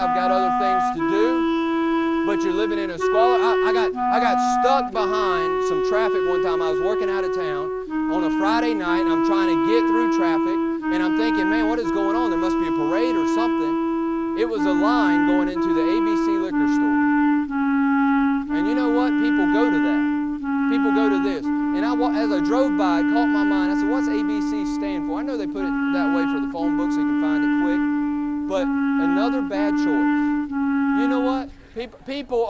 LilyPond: \new Staff \with { instrumentName = "clarinet" } { \time 4/4 \tempo 4 = 61 b4 e'2 fis'4 | b4 fis'2. | dis'4 e'2 dis'4 | e'2~ e'8. d'4 e'16~ |
e'8. d'4 cis'4 d'4~ d'16~ | d'8. cis'4 d'2~ d'16~ | d'2 cis'4 d'4~ | d'4 cis'4 d'4 cis'4 | }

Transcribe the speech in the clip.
I've got other things to do. But you're living in a squalor. I, I, got, I got stuck behind some traffic one time. I was working out of town on a Friday night, and I'm trying to get through traffic. And I'm thinking, man, what is going on? There must be a parade or something. It was a line going into the ABC liquor store. And you know what? People go to that. People go to this. And I, as I drove by, it caught my mind. I said, what's ABC stand for? I know they put it that way for the phone book so you can find it quick. But another bad choice. You know what? People,